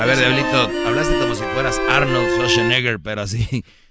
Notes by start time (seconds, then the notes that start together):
0.00 C4 D#4 D#5 A5
0.66 D4 F4 A#5
0.73 D5
1.35 E4 G4 C5 G5
2.07 F4 A5